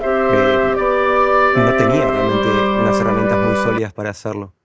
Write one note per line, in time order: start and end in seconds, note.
0.00 0.78 C4
0.00 3.78 G4
0.00 0.77 C5
0.00 0.74 E5
0.74 1.52 B3
0.74 1.50 D5
0.74 1.91 D5
1.52 2.28 C4
1.52 2.30 E5
1.91 3.05 C5
2.28 3.78 G3
2.28 3.78 D5
3.07 3.78 B4